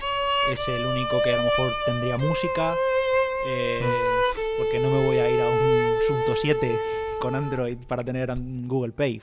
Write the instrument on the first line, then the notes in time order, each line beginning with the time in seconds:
violin
0.00 C#5
0.56 D5
2.19 C5
3.81 B4
4.35 A4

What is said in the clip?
Es el único que a lo mejor tendría música. eh, Porque no me voy a ir a un Sunto 7 con Android para tener Google Pay.